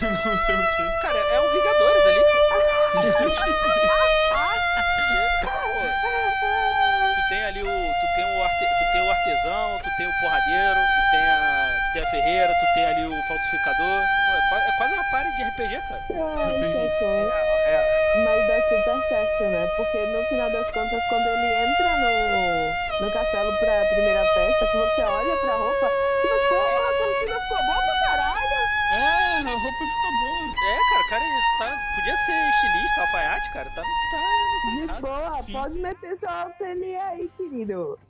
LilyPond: \new Staff \with { instrumentName = "violin" } { \time 4/4 \tempo 4 = 55 e''4 d''2 dis''4 | f''4 g''2 f''4~ | f''4 g''2 f''4 | g''2. dis''4~ |
dis''2. f''4~ | f''4 dis''2 cis''4~ | cis''4 fis''4 gis''4 ais''4 | b''8 ais''8 gis''2 ais''4 | }